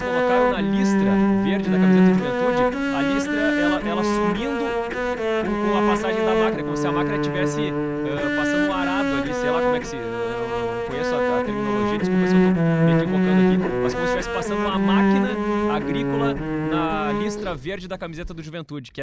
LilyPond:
\new Staff \with { instrumentName = "cello" } { \time 4/4 \tempo 4 = 110 b4 g2 fis4 | b4 cis'4 d'4 gis4 | ais4 b8 a8 gis4 a4 | d2. d'4 |
cis'4 b4 ais2 | b4 gis4 fis4 e4 | fis4 b,8 b8 ais8 gis8 g4 | gis4 cis4 dis4 gis4 | }